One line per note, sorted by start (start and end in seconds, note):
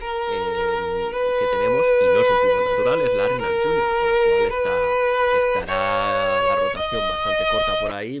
0.00 1.12 A#4
1.12 3.39 B4
3.39 4.49 A#4
4.49 5.62 B4
5.68 6.76 C#5
6.76 7.89 D#5